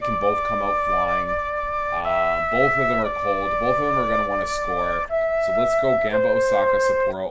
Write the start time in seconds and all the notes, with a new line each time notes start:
0.00 D5
2.03 E5
3.04 D5
5.09 E5
6.11 C5